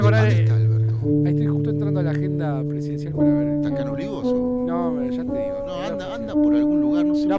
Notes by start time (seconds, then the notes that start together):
0.00 A2
1.01 D3
3.17 D4
3.69 C#4
4.22 B3
5.27 C#4
6.32 D4